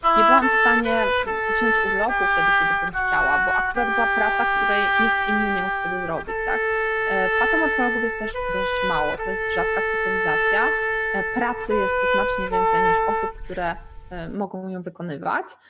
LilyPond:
\new Staff \with { instrumentName = "oboe" } { \time 4/4 \tempo 4 = 144 e'4 a'4 b'4 a'4~ | a'4 g'2 fis'4~ | fis'4 g'2.~ | g'2. a'4~ |
a'1 | b'2 a'2~ | a'1 | b'2 a'2 | }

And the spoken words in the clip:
Nie byłam w stanie mm, wziąć urlopu wtedy, kiedy bym chciała, bo akurat była praca, której nikt inny nie mógł wtedy zrobić. Tak? E, patomorfologów jest też dość mało, to jest rzadka specjalizacja. E, pracy jest znacznie więcej niż osób, które e, mogą ją wykonywać,